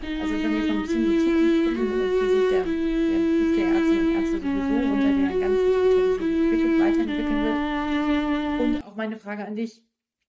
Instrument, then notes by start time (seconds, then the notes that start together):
viola
0.02 D#4
0.88 E4
1.75 F#4
2.65 E4
4.41 C#4
5.29 F#4
6.20 E4
7.07 D4